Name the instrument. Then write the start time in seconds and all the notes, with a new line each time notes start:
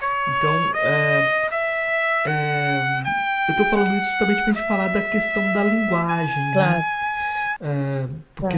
trumpet
0.00 C#5
0.73 D#5
1.51 E5
2.26 F#5
3.04 G5
3.76 F#5
4.55 E5
6.08 G#5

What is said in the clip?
Então, é, é, eu estou falando isso justamente para a gente falar da questão da linguagem. Né? Claro. Né? É, porque claro.